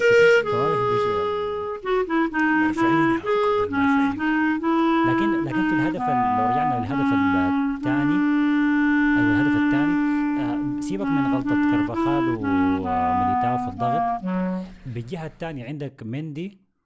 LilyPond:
\new Staff \with { instrumentName = "clarinet" } { \time 4/4 \tempo 4 = 131 ais'4 gis'2. | fis'8 e'8 dis'4 e'4 gis'4 | cis'4 dis'4 e'2 | dis'4 b2 cis'4~ |
cis'4 d'2.~ | d'1 | cis'4 d'4 e'4 cis'4 | b2 ais4 fis4 | }